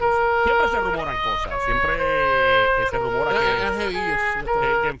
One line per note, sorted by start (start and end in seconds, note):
0.00 0.97 A#4
0.97 1.47 D#5
1.49 1.98 C#5
1.98 2.92 C5
2.92 3.90 A#4
3.93 4.42 G#4
4.46 4.92 A#4